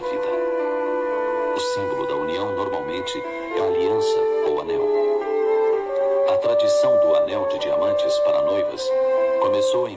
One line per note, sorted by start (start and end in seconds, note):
0.01 3.50 B4
3.50 4.64 A4
4.64 5.22 G#4
5.23 5.81 A4
5.85 6.42 C#5
6.42 7.29 D5
7.29 7.59 C#5
7.59 8.75 D5
8.75 9.90 C5